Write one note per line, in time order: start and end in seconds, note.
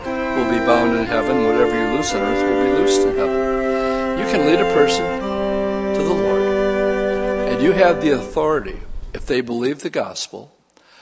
0.00 1.06 C4
0.00 1.06 E4
0.00 0.52 C5
0.00 1.06 G5
0.54 1.06 A#4
1.06 2.06 D4
1.06 2.09 F4
1.06 2.11 A4
1.06 3.13 F5
2.06 3.10 B3
2.06 3.12 D4
2.06 4.18 G4
3.14 4.17 C4
3.14 6.25 C4
3.14 4.16 E5
4.16 5.19 F3
4.16 5.21 A4
4.16 5.19 F5
5.19 8.30 G3
5.19 8.31 G4
5.19 8.30 D5
6.25 8.31 B3